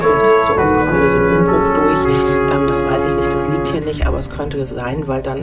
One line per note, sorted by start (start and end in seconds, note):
0.00 0.59 A3
0.00 0.56 E4
0.00 0.89 A4
0.00 0.57 C#5
0.56 0.88 D#3
0.56 0.85 F#4
0.56 1.45 B4
0.88 1.47 F3
0.88 3.81 C#4
0.88 1.76 G#4
1.47 2.06 F#3
1.47 2.04 A4
1.76 2.62 F#4
2.04 3.81 C#3
2.04 3.79 G#4
2.62 3.78 F4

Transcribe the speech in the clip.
Vielleicht hast du auch gerade so einen Umbruch durch. Ähm, das weiß ich nicht, das liegt hier nicht, aber es könnte sein, weil dann